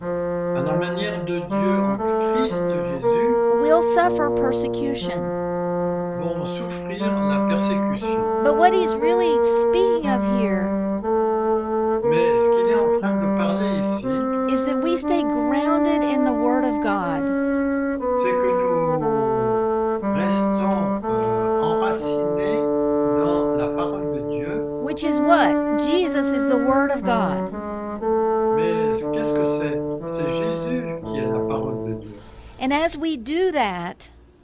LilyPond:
\new Staff \with { instrumentName = "bassoon" } { \time 4/4 \tempo 4 = 60 f4. g8 a8 f8 ais4 | ais,4 f2 g4 | a4 ais4 g4 a4 | ais4 g4 c'4 d'4~ |
d'4 cis'4 b4 a4 | g4 a4 d2~ | d4 d'4 cis'4 fis8 gis8 | a4 d4 e4 a,4 | }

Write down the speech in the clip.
à la manière de Dieu en Christ Jésus will suffer persecution. Vont souffrir la persécution. But what he's really speaking of here Mais ce qu'il est en train de parler ici, is that we stay grounded in the Word of God. c'est que nous restons euh, enracinés dans la parole de Dieu. Which is what? Jesus is the Word of God. Mais qu'est-ce que c'est? C'est Jésus qui est la parole de Dieu. And as we do that,